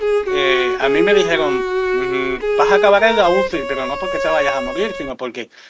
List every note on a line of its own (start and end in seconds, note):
0.00 0.26 G#4
0.26 0.79 F#4
0.80 1.32 G#4
1.32 2.39 F#4
2.41 2.94 G#4
2.96 3.23 A#4
3.23 3.49 C5
3.50 5.10 C#5